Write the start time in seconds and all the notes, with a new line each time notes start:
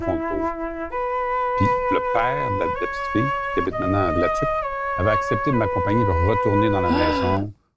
0.00 E4
0.91 B4
2.74 C#5
3.71 D#5
4.62 C#5
5.53 B4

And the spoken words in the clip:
font le tour. Puis le père de la, de la petite fille, qui habite maintenant à La Tuque, avait accepté de m'accompagner pour retourner dans la maison,